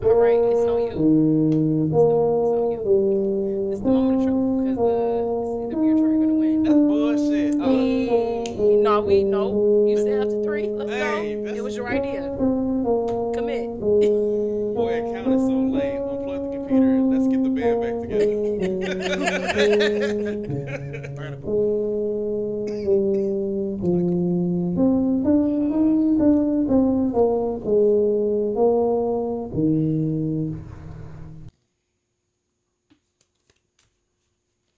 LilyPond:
\new Staff \with { instrumentName = "tuba" } { \time 4/4 \tempo 4 = 63 ais4 dis4 ais4 g4 | c'4 ais4 dis'4 d'4 | c'8 ais8 gis8 g8 gis2~ | gis8 cis'8 c'8 ais4 gis4 ais8 |
c'8 cis'4 c'4 ais8 gis8 fis8~ | fis8 gis4 cis4 gis4. | g4 f4 c'8 d'8 dis'8 d'8 | c'8 ais8 gis4 ais4 dis4 | }